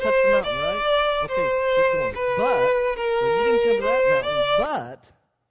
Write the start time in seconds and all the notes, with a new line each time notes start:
0.00 C5
0.43 D5
1.28 C5
2.15 B4
2.96 A#4
3.80 C5
4.22 D5